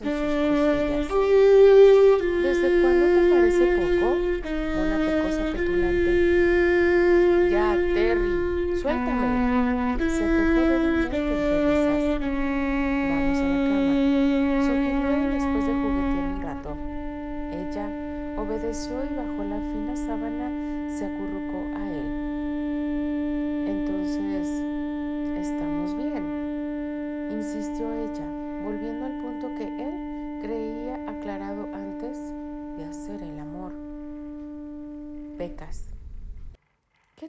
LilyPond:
\new Staff \with { instrumentName = "viola" } { \time 4/4 \tempo 4 = 54 d'4 g'4 f'2 | dis'4 f'2. | b4 e'4 d'4 cis'4~ | cis'2. d'4~ |
d'1~ | d'1~ | d'1~ | d'1 | }